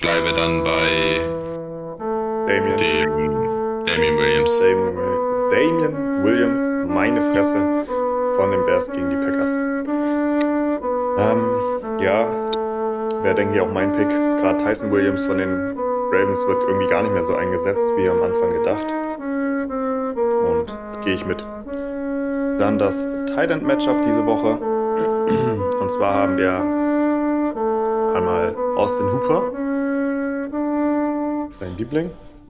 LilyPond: \new Staff \with { instrumentName = "bassoon" } { \time 4/4 \tempo 4 = 61 e2 a2 | ais4 b4 cis'4 d'4 | b4 cis'4 d'4 b4 | a2 d'4 cis'4 |
b2 ais4 dis'8 cis'8 | c'8 ais8 gis4 cis'2 | d'4 a4 b8 cis'8 d'4 | a4 b4 cis'4 d'4 | }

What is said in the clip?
bleibe dann bei Damien. dem Damien Williams. Damien, Damien Williams, meine Fresse, von den Bears gegen die Packers. Ähm, ja, wäre, denke ich, auch mein Pick. Gerade Tyson Williams von den Ravens wird irgendwie gar nicht mehr so eingesetzt, wie am Anfang gedacht. Und gehe ich mit. Dann das Tight End Matchup diese Woche. Und zwar haben wir einmal Austin Hooper, dein Liebling.